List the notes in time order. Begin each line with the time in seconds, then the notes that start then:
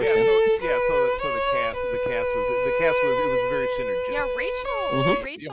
0.01 A4
0.60 B4
1.18 C#5
1.73 B4
4.64 C#5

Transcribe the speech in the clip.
of so, yeah. So yeah. So the so the cast the cast was the cast was it was very synergistic. Yeah, Rachel mm-hmm. Rachel